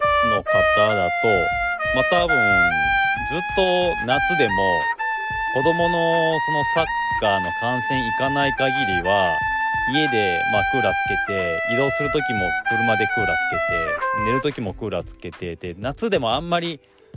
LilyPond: \new Staff \with { instrumentName = "trumpet" } { \time 4/4 \tempo 4 = 133 d''4 dis''4 f''2 | dis''4 f''4 g''4 gis''4~ | gis''4 g''4 ais''4 a''4~ | a''2 ais''4 g''16 ais''8. |
a''2. g''4 | a''2 g''2~ | g''4 e''2 fis''4 | g''4 fis''4 e''8. d''16 c''4 | }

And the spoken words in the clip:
の方だと、まあ、多分、ずっと夏でも、子供のそのサッカーの観戦行かない限りは、家で、まあ、クーラーつけて移動する時も車でクーラーつけて寝る時もクーラーつけてで夏でもあんまり